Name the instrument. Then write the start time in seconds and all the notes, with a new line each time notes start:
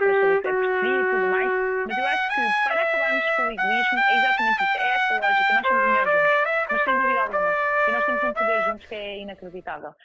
trumpet
0.00 G4
0.44 F#4
1.89 F#5
2.29 G#5
2.69 E5
3.57 F#5
3.96 G5
4.37 A5
4.58 G5
4.78 F#5
5.21 G5
5.63 C5
6.05 D5
6.45 E5
6.68 D5
6.86 C5
7.32 D5
8.35 E5